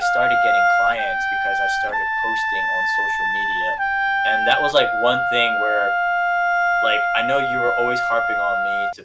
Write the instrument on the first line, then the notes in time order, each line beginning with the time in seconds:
clarinet
0.00 F5
0.96 G5
1.90 A5
3.78 G5
4.73 F5